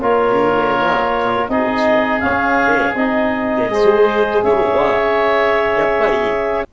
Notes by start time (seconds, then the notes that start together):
0.00 A#3 F4 A#4 C#5
1.48 C4 D#4 G#4 D#5
2.19 C#4 F5
2.94 C4 D#4 D#5
3.68 G#3 G#4 C5
4.42 C#4 C#5 E5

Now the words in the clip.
有名な観光地はあって、で、そういうところは、やっぱり